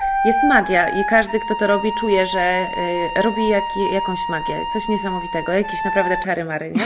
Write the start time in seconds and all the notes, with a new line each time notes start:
0.00 G5
0.61 G#5
1.26 A#5
5.62 A5